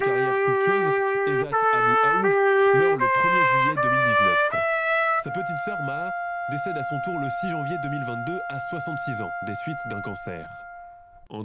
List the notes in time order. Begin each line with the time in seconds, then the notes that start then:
0.00 G4
1.51 A4
2.23 G4
2.99 C5
3.75 D5
4.51 E5
5.23 F5